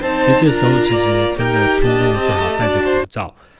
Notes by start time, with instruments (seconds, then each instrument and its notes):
0.00 cello C4, viola D#4, violin C5 A5
0.44 cello D4, viola F4, violin A#4 A#5
0.90 cello A#3, violin D5
1.36 cello D#4, viola G4, violin A#4 G5
1.81 cello D4, violin D#5 A5
2.14 cello C4
2.39 cello A3
2.59 cello D4, viola F#4, violin D5
2.84 violin C5